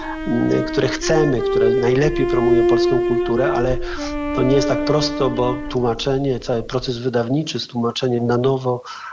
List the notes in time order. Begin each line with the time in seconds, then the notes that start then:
0.00 D#4
1.01 F4
1.37 G4
2.00 F4
3.96 D4